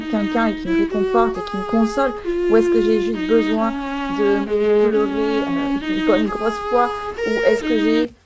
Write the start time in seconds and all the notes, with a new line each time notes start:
0.00 D#4
0.66 E4
0.90 F#4
1.34 G#4
2.24 F4
3.13 D#4
3.58 C#4
4.46 G#3
4.93 C#4
5.81 D#4
6.26 G#4
7.17 A#4
7.61 D#4